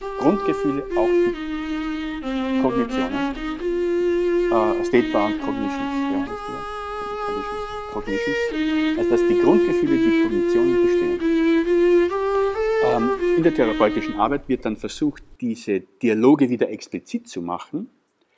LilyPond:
\new Staff \with { instrumentName = "viola" } { \time 4/4 \tempo 4 = 134 g'2 f'4 dis'4~ | dis'4 c'4 ais8 c'8 cis'8 dis'8 | f'2. dis'4 | cis'2 gis'2~ |
gis'2 ais'4 dis'4 | f'2 e'4 f'4~ | f'4 e'4 f'4 g'4 | a'4 g'8 f'8 dis'2 | }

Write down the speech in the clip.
Grundgefühle auch die Kognitionen, äh, State-Bound Cognitions, ja, habe ich gesagt? Conditions, Cognitions, also dass die Grundgefühle die Kognitionen bestimmen. Ähm, in der therapeutischen Arbeit wird dann versucht, diese Dialoge wieder explizit zu machen